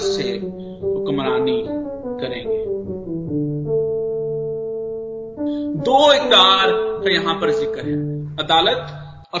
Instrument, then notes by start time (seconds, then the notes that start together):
tuba
0.00 G3
0.40 F#3
0.81 G3
1.24 A3
1.65 D4
1.83 C#4
2.03 B3
2.44 A3
2.64 G3
2.86 F#3
3.06 E3
3.27 D3
3.65 A3
5.36 D4
5.78 C#4
6.22 B3
6.60 A3
7.00 G3
7.41 A3
7.82 D3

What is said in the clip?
से हुक्मरानी करेंगे। दो इकदार का यहाँ पर ज़िक्र है, अदालत और